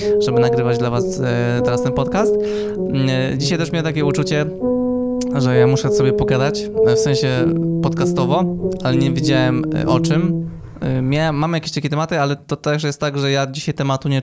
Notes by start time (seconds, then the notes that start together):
0.00 G#3
0.31 A#3
0.95 F#3
1.57 B3
2.17 G#3
2.76 F#3
3.37 C#3
4.00 F#3
4.60 B3
5.52 A3
5.82 G#3
6.74 A3
7.36 E3
7.96 F3
8.62 F#3
8.88 E3
9.19 D#3
9.83 E3